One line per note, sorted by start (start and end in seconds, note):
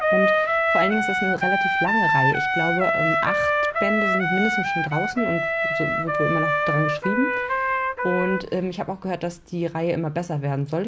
0.00 0.46 D#5
0.46 0.89 E5
0.89 1.36 F#5
1.40 1.86 G5
1.86 2.33 A5
2.33 2.80 F#5
2.80 3.25 E5
3.25 3.71 D5
3.74 4.20 E5
4.20 4.64 F#5
4.64 4.87 G5
4.90 5.14 F#5
5.16 6.06 E5
6.06 7.00 D5
7.02 7.49 B4
7.49 7.95 C5
7.98 8.44 B4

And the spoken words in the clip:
Und vor allen Dingen ist das eine relativ lange Reihe. Ich glaube, ähm, acht Bände sind mindestens schon draußen und so wird wohl immer noch dran geschrieben. Und ähm, ich habe auch gehört, dass die Reihe immer besser werden soll.